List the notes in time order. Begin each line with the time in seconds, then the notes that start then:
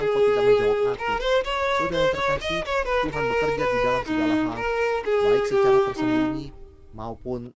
0.00 G#4
0.98 A#4
1.20 C5
1.44 C#5
1.92 C5
2.14 C#5
2.41 D#5
2.65 C#5
2.85 B4
3.12 A#4
3.57 B4
4.05 D#4
4.56 A#4
5.05 G#4
5.51 G4
5.96 D#4